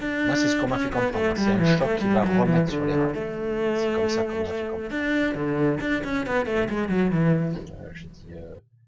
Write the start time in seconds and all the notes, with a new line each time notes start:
0.00 D4
0.70 C#4
0.92 B3
1.13 A3
1.36 G3
1.58 E3
1.82 A3
2.00 G3
2.24 F#3
2.46 E3
2.70 D3
3.14 A3
4.90 D4
5.34 D3
5.80 D4
6.04 C#4
6.26 B3
6.46 A3
6.69 G#3
6.88 F#3
7.11 E3